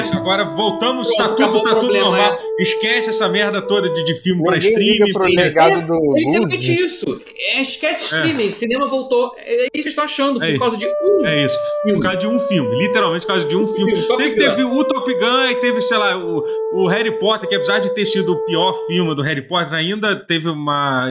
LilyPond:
\new Staff \with { instrumentName = "horn" } { \time 4/4 \tempo 4 = 100 e'2 a'4 b'4 | a'2 b'4 a'4~ | a'1~ | a'1~ |
a'2 d''2 | cis''4 b'4 a'2 | d''8 c''8 b'2 a'4~ | a'4 b'4 a'2 | }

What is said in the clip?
isso. Agora voltamos, Pronto, tá tudo, tá o tudo problema, normal. Esquece essa merda toda de, de filme pra Ninguém liga streaming. pro legado do É literalmente isso. É, esquece streaming. Cinema voltou. É isso que eles estão achando, É por isso. causa de um É isso. filme. Por causa de um filme. Literalmente por causa de um filme. filme, Top Teve, teve o Top Gun e teve, sei lá, o, o Harry Potter, que apesar de ter sido o pior filme do Harry Potter, ainda teve uma.